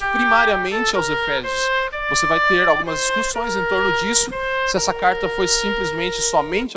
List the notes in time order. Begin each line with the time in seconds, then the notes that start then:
0.00 G4
0.71 A4
0.93 A#4
1.43 C5
1.92 D5
2.86 C5
3.34 A#4
4.31 C5
4.75 A#4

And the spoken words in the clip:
primariamente aos Efésios. Você vai ter algumas discussões em torno disso, se essa carta foi simplesmente somente